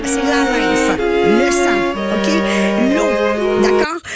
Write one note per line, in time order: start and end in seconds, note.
0.00 0.47 A#3
0.00 0.48 C#4
0.00 0.96 A#4
0.00 0.98 F#5
0.47 0.95 C4
0.47 0.97 D#4
0.96 1.94 C#4
0.96 1.94 F4
0.96 1.44 G#4
0.96 1.94 F5
1.46 2.89 C#5
1.94 2.91 G3
1.94 2.92 A#4
1.94 3.84 D#5
2.89 3.84 G#3
2.89 3.37 G#4
2.89 3.37 C5
3.37 3.84 F#4
3.37 3.84 A#4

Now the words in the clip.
C'est la lymphe, le sang, OK? L'eau. D'accord?